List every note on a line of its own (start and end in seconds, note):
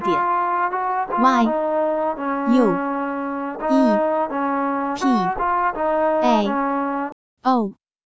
0.00 0.71 F4
0.71 1.07 F#4
1.11 1.44 F4
1.44 2.16 D#4
2.16 3.59 C#4
3.60 4.29 D#4
4.29 5.00 C#4
5.00 5.36 F#4
5.38 5.74 F4
5.74 6.44 D#4
6.44 7.12 C#4